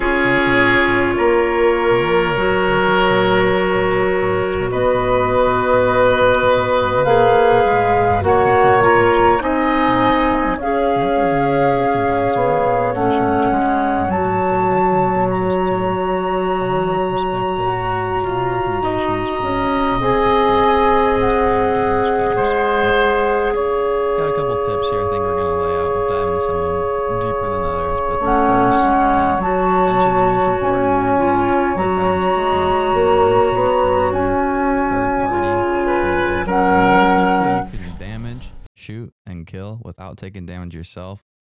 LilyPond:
<<
  \new Staff \with { instrumentName = "flute" } { \time 4/4 \tempo 4 = 51 cis''1 | dis''2 f''4 fis''8 ais''8 | gis''4 f''2 fis''4 | a''4 ais''2.~ |
ais''4 gis''4 fis''2 | f''1 | fis''4 a''4 gis''4 ais''4~ | ais''4 gis''2 fis''4 | }
  \new Staff \with { instrumentName = "oboe" } { \time 4/4 gis'4 ais'2. | b'2. cis''4 | dis''4 cis''2.~ | cis''1 |
dis''2. c''4 | cis''1~ | cis''1~ | cis''2~ cis''8 b'8 ais'4 | }
  \new Staff \with { instrumentName = "clarinet" } { \time 4/4 f'2 fis'2~ | fis'2 gis'4 fis'8 f'8 | dis'4 gis'2 cis'4 | fis'1~ |
fis'4 gis'2.~ | gis'1 | cis'4 fis'4. f'8 fis'4~ | fis'2 f'4 cis'4 | }
  \new Staff \with { instrumentName = "bassoon" } { \time 4/4 cis'4 ais4 fis2 | b2 ais8 gis8 ais4 | c'4 cis'4. b8 a8 gis8 | fis2. fis'8 f'8 |
dis'8 cis'8 c'2 gis4 | cis'1 | a8 gis8 fis4 cis'4 fis8 gis8 | ais8 b8 cis'4 cis4 fis4 | }
>>